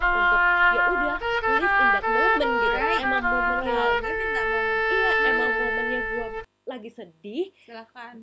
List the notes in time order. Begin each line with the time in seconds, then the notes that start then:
0.00 F4
1.20 A#4
1.42 A4
1.61 G4
2.02 A4
2.40 A#4
2.79 A4
3.02 G4
3.21 F4
3.65 A#4
4.02 A4